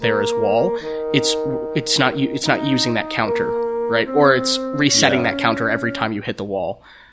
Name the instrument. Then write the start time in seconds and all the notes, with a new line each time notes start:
bassoon
0.00 A#3
0.80 D#3
2.41 D#4
3.25 A#3
4.05 C4
4.85 C#4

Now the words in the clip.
there is wall, it's it's not it's not using that counter, right? Or it's resetting Yeah. that counter every time you hit the wall.